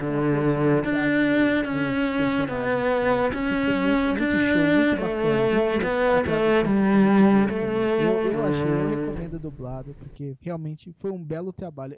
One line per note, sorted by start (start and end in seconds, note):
0.00 0.83 D3
0.84 1.64 D4
1.64 2.48 C#4
2.48 3.31 B3
3.33 4.16 C#4
4.18 4.97 D4
4.97 5.80 A3
5.83 6.24 B3
6.26 6.65 A3
6.65 7.48 G3
7.48 8.31 A3
8.31 9.15 D3